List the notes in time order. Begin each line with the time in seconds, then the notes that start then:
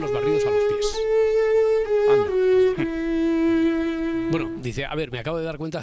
0.00 G#4
0.93 A4
1.85 G#4
2.27 F#4
2.76 E4